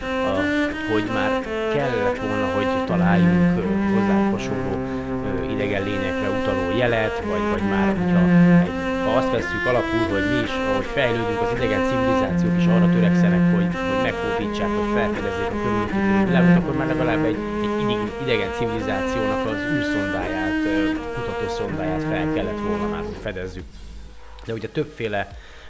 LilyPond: \new Staff \with { instrumentName = "cello" } { \time 4/4 \tempo 4 = 83 c'8 d'8 dis'8 c'8 a8 b8 c'4 | f4 g4 c2 | c'4. ais8 gis8 g8 f4 | c'4 f'8 e'8 d'8 c'8 ais4 |
c'4 f2 c'8 ais8 | gis4 ais8 gis8 g8 f8 dis4 | gis4 ais4 c'4 d'4 | dis'4 ais4 dis4 gis4 | }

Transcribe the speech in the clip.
uh, hogy már kellett volna, hogy találjunk hozzánk hasonló idegen lényekre utaló jelet, vagy, vagy már, hogyha egy, ha azt vesszük alapul, hogy mi is, ahogy fejlődünk, az idegen civilizációk is arra törekszenek, hogy, hogy meghódítsák, vagy felfedezzék a körülöttük lévő világot, akkor már legalább egy, egy idegen, idegen civilizációnak az űrszondáját, kutató szondáját fel kellett volna már, hogy fedezzük. De ugye többféle